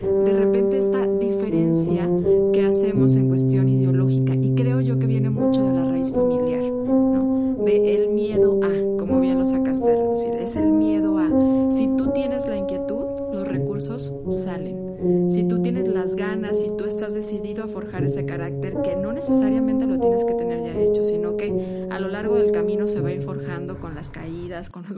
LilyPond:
\new Staff \with { instrumentName = "tuba" } { \time 4/4 \tempo 4 = 81 g2 e8 f8 g4 | c2.~ c16 c'8.~ | c'16 b4 c'4 gis4 g8.~ | g16 c'4 ais4 dis'4 c'8.~ |
c'16 cis'2 cis4 fis8.~ | fis16 f4 fis4 gis4.~ gis16~ | gis16 cis4 cis'8. c'4 ais4 | gis4 fis4 gis4 cis4 | }